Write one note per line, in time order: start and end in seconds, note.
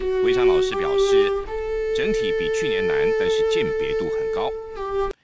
0.00 0.71 F#4
0.71 1.44 G4
1.47 4.76 A4
4.76 5.11 G4